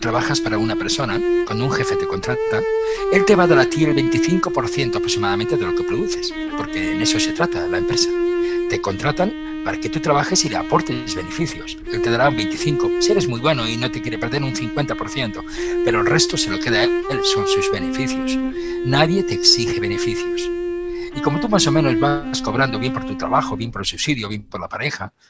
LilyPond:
\new Staff \with { instrumentName = "viola" } { \time 4/4 \tempo 4 = 81 e'4. f'8 g'4 a'4 | g'8 f'8 e'4 f'2~ | f'8 dis'16 d'16 dis'4 f'2 | dis'1 |
f'8 dis'8 f'4 dis'2~ | dis'4 f'4 dis'8 f'8 g'4 | c'4 f'2.~ | f'8 d'8 e'4 c'2 | }